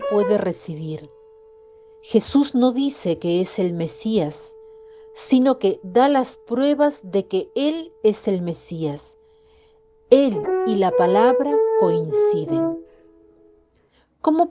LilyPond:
\new Staff \with { instrumentName = "horn" } { \time 4/4 \tempo 4 = 149 cis''8 b'8 a'2.~ | a'1~ | a'1~ | a'1~ |
a'1~ | a'1~ | a'4. gis'8 fis'4 b'4~ | b'8 a'4. gis'4 e'4 | }